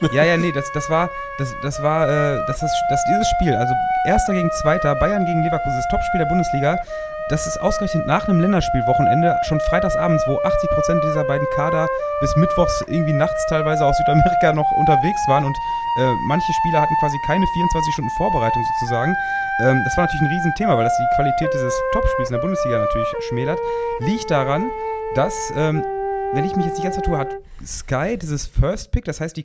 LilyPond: \new Staff \with { instrumentName = "flute" } { \time 4/4 \tempo 4 = 70 cis''2 dis''4 f''4 | fis''4 dis''4 f''2 | dis''2 f''4 dis''4 | d''4 c''4 d''4 dis''4 |
f''4 g''8 gis''8 ais''4 a''4 | ais''4 a''4 g''2 | f''4 c''4 d''4 ais'4 | a'2 g'2 | }